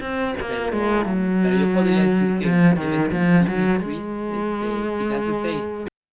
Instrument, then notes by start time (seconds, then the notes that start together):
cello
0.00 C4
0.40 A#3
0.72 G#3
1.05 F#3
2.44 F3
2.76 D#3
3.11 F3
3.47 F#3
3.79 G#3